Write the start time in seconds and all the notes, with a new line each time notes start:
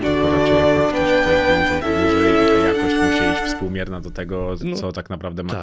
0.00 D3 D4 F#4 D5
0.90 B3 B4 G5
1.80 C#4 E4 A4 E5
2.70 D4 F#5